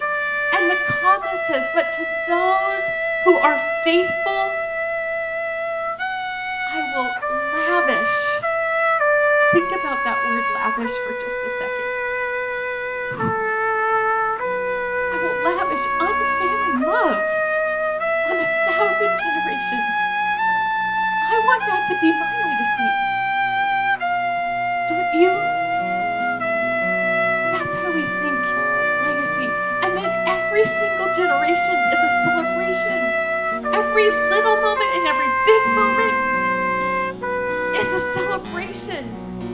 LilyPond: \new Staff \with { instrumentName = "trumpet" } { \time 4/4 \tempo 4 = 50 d''4 e''2.~ | e''4 fis''4 d''4 e''8 d''8 | cis''4 b'2 a'4 | b'4 cis''4 dis''4 e''4 |
gis''4 a''4 gis''4 g''4 | f''2 e''4 d''4~ | d''4 e''4 f''4 e''4 | d''4 c''2 b'4 | }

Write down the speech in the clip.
And the comma says, But to those who are faithful, I will lavish. Think about that word lavish for just a second. I will lavish unfailing love on a thousand generations. I want that to be my legacy. Don't you? That's how we think legacy. And then every single generation is a celebration. Every little moment and every big moment is a celebration.